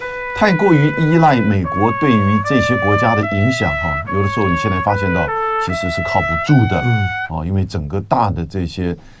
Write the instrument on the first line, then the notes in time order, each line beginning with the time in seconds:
trumpet
0.00 B4
1.64 C#5
2.44 D5
3.22 E5
4.06 C#5
4.88 B4
5.27 A4
5.68 E5
6.47 F#5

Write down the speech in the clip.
太过于依赖美国对于这些国家的影响，哈，有的时候你现在发现到其实是靠不住的，嗯，哦，因为整个大的这些